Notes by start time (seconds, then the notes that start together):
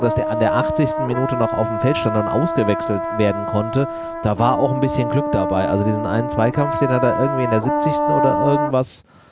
0.00 D#4
1.12 E4
4.35 D4
6.53 E4
7.65 D4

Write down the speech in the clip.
dass der an der 80. Minute noch auf dem Feld stand und ausgewechselt werden konnte. Da war auch ein bisschen Glück dabei. Also diesen einen Zweikampf, den er da irgendwie in der 70. oder irgendwas